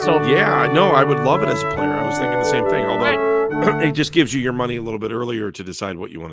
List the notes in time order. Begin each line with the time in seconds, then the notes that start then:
0.00 D3 F#4 A4 D5
1.31 C#4 E4 E5
1.76 D4 F#5
1.95 C#4
2.19 B3 B4
2.42 A3
2.62 G3 E5
3.05 A3 C#4 A4
3.48 D3 A3 F#5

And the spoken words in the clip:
So yeah, no, I would love it as a player. I was thinking the same thing. Although right. it just gives you your money a little bit earlier to decide what you want